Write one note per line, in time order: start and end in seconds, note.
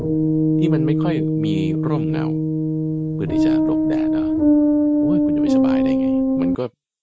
0.00 3.27 D#3
3.28 4.37 D#4
4.38 5.45 D4
5.45 6.55 C4